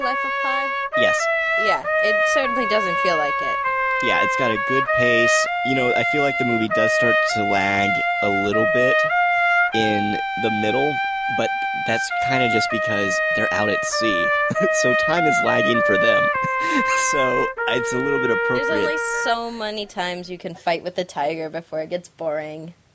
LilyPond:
\new Staff \with { instrumentName = "trumpet" } { \time 4/4 \tempo 4 = 99 cis''4. dis''8 e''4 dis''4 | cis''2 c''4. cis''8 | dis''4 f''2 dis''4 | f''2 dis''4 f''4 |
g''1 | f''4 dis''2 d''4 | dis''4 f''8 dis''8 d''4 c''4~ | c''4 ais'2. | }